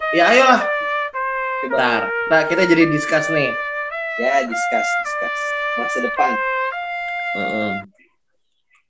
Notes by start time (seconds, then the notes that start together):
0.00 D#5
0.57 D5
1.13 C5
1.69 A#4
2.79 D5
3.90 E5
4.51 F5
5.04 D5
6.17 C5
6.71 F5